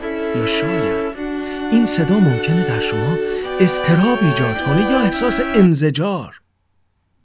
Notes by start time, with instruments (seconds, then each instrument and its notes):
0.00 cello C#4, violin E4 E5, viola A4
1.13 cello D4, violin D4 F#5, viola F#4
2.28 violin A4
3.41 cello B3, violin D5 G5
3.96 cello A3, violin C#5
4.53 cello B3, viola E4, violin D5
5.12 cello C#4, violin E5